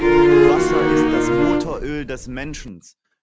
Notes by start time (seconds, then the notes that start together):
0.00 D3 F4 A#4
0.30 G#4
0.55 D#3 A#3 F#4
0.84 D#4
1.11 A#2 F4
1.36 D4